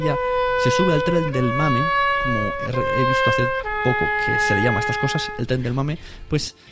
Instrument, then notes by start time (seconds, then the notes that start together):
oboe
0.00 B4
1.31 C#5
2.72 C5
3.64 G#4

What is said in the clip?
ya se sube al tren del mame, como he, visto hace poco que se le llama a estas cosas, el tren del mame, pues